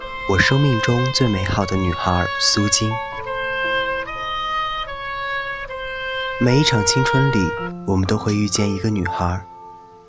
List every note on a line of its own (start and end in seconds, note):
0.00 1.60 C5
1.60 3.22 C#5
3.25 4.05 C5
4.05 4.86 D#5
4.86 5.68 C#5
5.68 6.48 C5
6.48 7.69 A#4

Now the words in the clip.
《我生命中最美好的女孩苏金》。每一场青春里，我们都会遇见一个女孩，